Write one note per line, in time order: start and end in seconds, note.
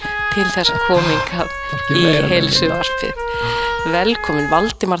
0.00 0.63 G#4
0.63 0.95 A#4
0.95 1.27 C5
1.29 2.54 C#5
2.54 3.16 C5
3.16 4.11 A#4
4.11 4.73 G#4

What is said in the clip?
til þess að komingað í helsuarfið. Velkomin Valdimar